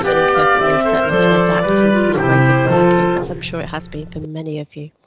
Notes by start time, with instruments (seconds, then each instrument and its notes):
0.00 double bass B3, clarinet G4 G5, oboe D5
0.33 clarinet F5
0.59 double bass C4, clarinet E5
0.83 clarinet A4, oboe C5
0.99 clarinet A#4
1.09 double bass F3, clarinet A4 D5
1.62 double bass G3, clarinet G4, oboe B4
1.92 clarinet F4
2.17 double bass C3, clarinet E4 C5, oboe G4
2.67 double bass F3, clarinet F4, oboe A4